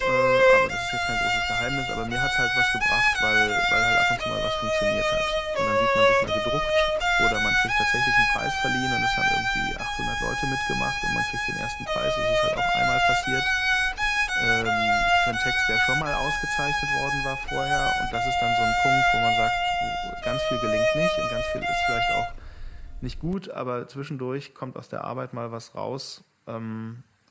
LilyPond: \new Staff \with { instrumentName = "violin" } { \time 4/4 \tempo 4 = 86 c''4 f''2 fis''4 | gis''8 fis''8 f''4 dis''2 | cis''4 dis''4 f''8 fis''8 gis''4 | g''2 gis''2~ |
gis''4 dis''4 f''4 fis''4 | gis''8 fis''8 f''4 fis''4 gis''4~ | gis''4 fis''4 f''2~ | f''4 dis''2 f''4 | }